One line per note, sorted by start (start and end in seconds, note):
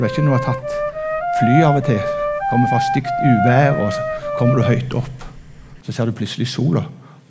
0.00 0.60 C5
0.61 0.91 D5
0.92 1.20 D#5
1.20 1.80 F5
1.81 2.39 D5
2.39 2.99 G5
3.03 3.60 F5
3.60 4.20 D#5
4.21 4.81 D5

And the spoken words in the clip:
Det er ikke noe har tatt fly av og til, kommer fra stygt uvær, og så kommer du høyt opp, så ser du plutselig sola.